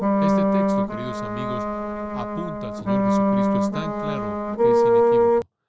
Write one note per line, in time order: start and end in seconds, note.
0.00 0.87 G3
0.87 2.83 G#3
2.84 3.70 G3
3.70 4.57 G#3
4.57 5.42 A#3